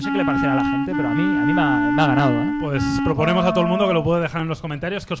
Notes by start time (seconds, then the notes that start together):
0.00 C#4
0.89 D4
2.72 C#4
3.15 A3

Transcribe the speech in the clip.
sé qué le parecerá a la gente, pero a mí, a mí me, ha, me ha ganado, ¿eh? Pues proponemos a todo el mundo que lo puede dejar en los comentarios qué os